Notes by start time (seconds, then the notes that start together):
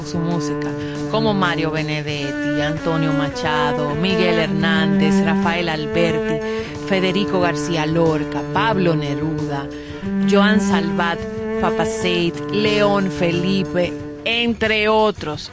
0.00 D3
2.21 D4
2.78 C#4
3.32 B3
3.91 A3
4.44 G3
5.53 A3
6.67 D3
10.01 G3
11.12 A3
12.22 D3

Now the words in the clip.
su música, como Mario Benedetti, Antonio Machado, Miguel Hernández, Rafael Alberti, Federico García Lorca, Pablo Neruda, Joan Salvat, Papaseit, León Felipe, entre otros,